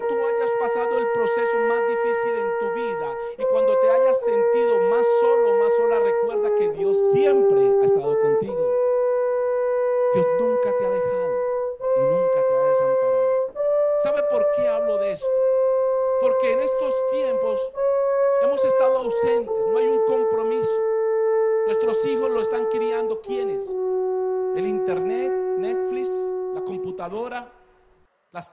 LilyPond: \new Staff \with { instrumentName = "horn" } { \time 4/4 \tempo 4 = 71 ais'1 | c''4 ais'2~ ais'8 gis'8 | g'4. a'8 b'2~ | b'2 c''2 |
d''2 c''2~ | c''4 cis''4 c''8 ais'8 a'4~ | a'2.~ a'8 g'8 | fis'1 | }